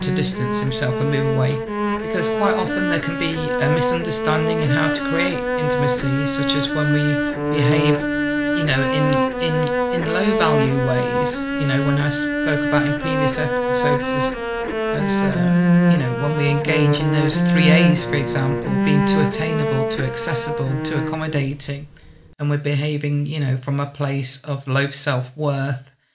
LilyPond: \new Staff \with { instrumentName = "cello" } { \time 4/4 \tempo 4 = 90 fis8 gis8 a4. gis8 a4 | d'8 cis'8 b4 a4 d'8 cis'8 | b4 cis'4 d'4 d4 | d'4 c'4 b4 a4 |
b4 cis'4 d'4. c'8 | b4 c'8 ais8 a8 g8 f4 | ais4 d8 dis8 f4 ais,4 | g4 a4 ais4 dis4 | }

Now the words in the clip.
to distance himself and move away, because quite often there can be a misunderstanding in how to create intimacy, such as when we behave, you know, in in in low value ways. You know, when I spoke about in previous episodes as as uh, you know, when we engage in those three A's, for example, being too attainable, too accessible, too accommodating, and we're behaving, you know, from a place of low self worth